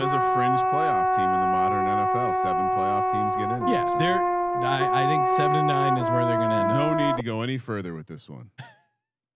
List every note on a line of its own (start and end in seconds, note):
0.00 3.59 F#4
3.59 4.79 F4
4.79 5.98 F#4
5.98 7.18 E4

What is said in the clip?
as a fringe playoff team in the modern NFL. Seven playoff teams get in. yeah, they're I, I think seven and nine is where they're going to end up. No need to go any further with this one.